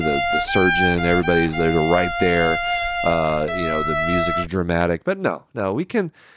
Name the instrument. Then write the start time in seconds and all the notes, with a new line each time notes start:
violin
0.00 F5
0.47 G5
0.97 F5
1.22 G5
1.52 F5
3.46 E5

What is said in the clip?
The the surgeon, everybody's there right there. Uh, you know the music's dramatic, but no, no, we can